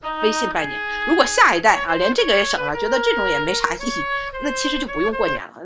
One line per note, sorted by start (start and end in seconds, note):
0.02 0.54 D#4
0.54 1.62 G#4
1.65 1.87 C#5
1.87 2.14 C5
2.17 2.57 C#5
2.57 2.70 B4
2.73 3.79 A#4
3.79 4.32 C#5
4.32 4.86 C5
4.87 5.12 C#5
5.12 5.39 C5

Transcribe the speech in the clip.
微信拜年。如果下一代啊连这个也省了，觉得这种也没啥意义，那其实就不用过年了。